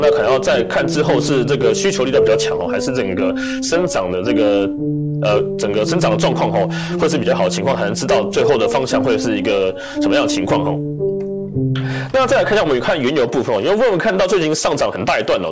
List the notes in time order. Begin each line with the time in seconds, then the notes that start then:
0.00 A3
0.25 G3
0.53 F#3
0.79 E3
1.05 D3
1.58 G3
2.12 A3
2.64 B3
3.16 C4
3.72 C#4
4.24 D4
4.77 D3
5.30 G3
5.82 E3
6.89 F3
8.07 G3
8.37 A3
8.60 A#3
8.90 C4
9.42 C#4
9.94 D4
10.48 D3
10.98 G3
11.54 C3